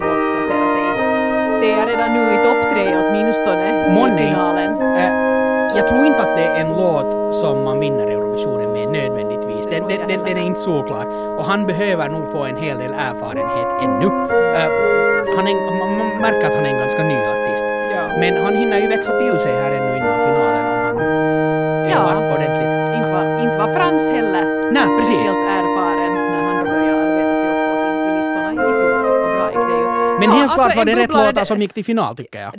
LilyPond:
<<
  \new Staff \with { instrumentName = "trumpet" } { \time 4/4 \tempo 4 = 63 dis''2 f''4 g''4~ | g''4 gis''4 g''4 gis''4~ | gis''1~ | gis''2. f''4 |
ais''4 gis''2 g''4 | f''2 g''2~ | g''2 ais''4. gis''8 | g''2 f''8 dis''8 cis''4 | }
  \new Staff \with { instrumentName = "horn" } { \time 4/4 ais'4. a'8 ais'2~ | ais'4 c''4 cis''4 c''4~ | c''1~ | c''2 cis''2~ |
cis''4 c''2 g'4 | c''4 ais'2.~ | ais'1~ | ais'2 c''4 ais'4 | }
  \new Staff \with { instrumentName = "trombone" } { \time 4/4 g'8 f'8 dis'4 d'4 dis'4~ | dis'1~ | dis'1~ | dis'2 f'4 ais'4 |
dis'1~ | dis'4 d'4 dis'2~ | dis'2 f'2 | dis'2 c'4 f'4 | }
  \new Staff \with { instrumentName = "tuba" } { \time 4/4 dis'8 d'8 c'4 ais4 dis'4 | d'4 c'4 ais4 gis4~ | gis1~ | gis2 cis'8 c'8 ais8 gis8 |
g4 gis2 ais4 | gis4 ais4 dis2~ | dis4 dis'4 d'2 | dis'2 a4 ais4 | }
>>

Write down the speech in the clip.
nog att placera sig ser jag redan nu i topp tre åtminstone Månne i finalen. Eh, jag tror inte att det är en låt som man vinner Eurovisionen med nödvändigtvis. Den, den, den, den är inte så klar. Och han behöver nog få en hel del erfarenhet ännu. Mm. M- han är, man märker att han är en ganska ny artist. Ja. Men han hinner ju växa till sig här ännu innan finalen om han nu Ja. ordentligt. Inte var, inte var Frans heller Nej, precis. speciellt erfaren när han då började arbeta sig uppåt i, i listorna i, i fjol och, och bra gick det ju. Men Ja, helt alltså, klart var det rätt låtar som gick till final tycker jag.